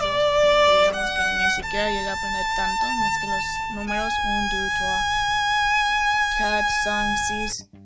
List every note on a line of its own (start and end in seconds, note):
0.00 0.91 D5
0.93 1.61 F#5
1.62 3.87 A5
3.87 7.50 G#5